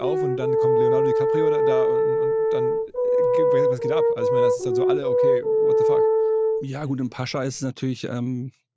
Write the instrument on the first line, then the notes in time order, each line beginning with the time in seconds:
horn
0.00 F#4
0.39 A4
2.94 B4
3.78 A#4
4.17 B4
4.59 F#4
5.02 B4
5.42 A4